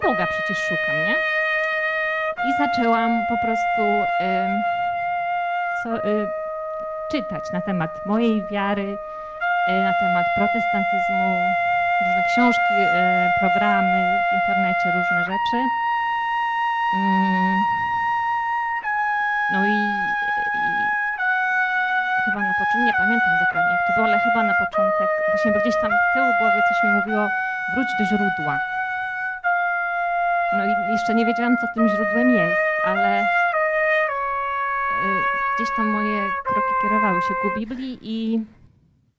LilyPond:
\new Staff \with { instrumentName = "trumpet" } { \time 4/4 \tempo 4 = 51 dis''2 f''2~ | f''4 dis''2. | f''1~ | f''4 ais''2. |
gis''2 fis''4 gis''8 fis''8 | f''4 dis''4 f''4 fis''4~ | fis''4 f''2 dis''4 | f''8 dis''8 cis''2 c''4 | }